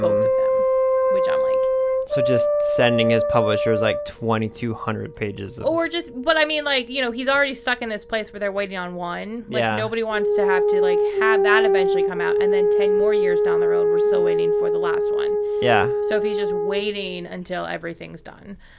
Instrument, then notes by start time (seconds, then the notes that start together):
horn
0.00 C5
2.09 D5
4.15 A#4
10.10 G#4
11.12 G4
12.13 G#4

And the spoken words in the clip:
both of them. Which I'm like, So just sending his publishers like 2,200 pages of. or just, but I mean, like, you know, he's already stuck in this place where they're waiting on one. Like, Yeah. nobody wants to have to, like, have that eventually come out. And then 10 more years down the road, we're still waiting for the last one. yeah. So if he's just waiting until everything's done,